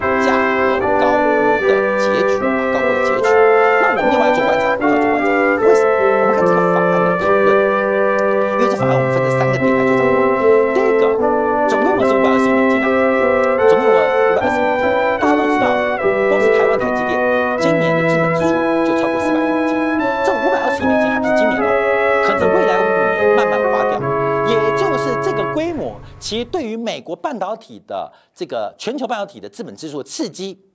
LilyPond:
<<
  \new Staff \with { instrumentName = "trumpet" } { \time 4/4 \tempo 4 = 75 c''4 d''2 e''4 | f''4 g''4 f''4 e''4 | d''2. e''4~ | e''2 d''4 e''4~ |
e''4 fis''4 g''4 fis''4 | e''4 dis''4 e''4 gis''4~ | gis''4 a''4 gis''8 fis''8 e''4 | dis''2 cis''2 | }
  \new Staff \with { instrumentName = "horn" } { \time 4/4 g'4. a'8 b'4 c''4~ | c''4 b'4 a'8 b'8 c''4~ | c''4 b'2 c''4 | g'4 a'4. g'4. |
c''2 b'4 a'8 d''8 | b'1~ | b'4 cis''4 dis''4 cis''4~ | cis''4 c''4 gis'2 | }
  \new Staff \with { instrumentName = "trombone" } { \time 4/4 e'4 d'4 g'2 | a'4 d'8 e'8 fis'8 g'8 a'4~ | a'4 g'2. | c'2 d'4 c'4 |
g'4 a'4 d'8 e'8 fis'4 | g'4 fis'4 e'2~ | e'2 dis'4 gis'4 | a'4 gis'8 fis'8 e'2 | }
  \new Staff \with { instrumentName = "tuba" } { \time 4/4 c'4 b4 g4 c'8 b8 | a4 b8 cis'8 d'4 a8 g8 | f4 g2 c4 | c'8 b8 a4 b4 c'4~ |
c'8 b8 a4 b8 cis'8 d'8 b8 | g8 a8 b4 e4 e'4 | dis'4 cis'4 c'4 cis'4 | fis4 gis4 cis2 | }
>>